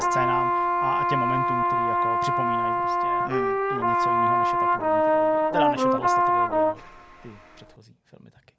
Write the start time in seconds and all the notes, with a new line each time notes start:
0.00 F4
3.30 G4
3.80 F4
4.79 D#4
5.53 D4
5.75 C4
6.02 F4
6.50 D#4